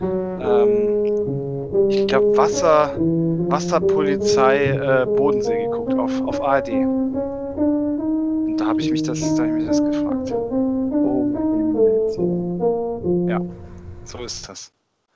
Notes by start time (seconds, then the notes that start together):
0.00 F#3
0.43 G#3
1.26 C#3
1.72 G3
2.09 G#3
2.53 C#4
2.97 E3
3.37 F3
3.81 G3
4.18 G#3
4.64 C#3
5.04 G#3
5.44 A#3
5.86 C4
6.29 C#4
6.69 C4
7.13 C#4
7.57 D4
7.98 D#4
8.79 D#3
9.21 D#4
9.67 D4
10.08 C4
10.30 A#3
10.50 C4
10.91 D4
11.34 D#4
11.74 A3
12.17 F3
12.59 A#3
13.04 F3